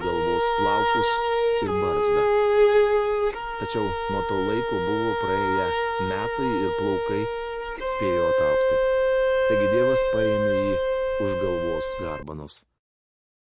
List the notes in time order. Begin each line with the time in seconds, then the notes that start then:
0.00 A#4
1.66 G#4
3.33 A#4
7.80 C5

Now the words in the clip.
galvos plaukus ir barzdą. Tačiau nuo to laiko buvo praėję metai ir plaukai spėjo ataukti. Taigi Dievas paėmė jį už galvos garbanos.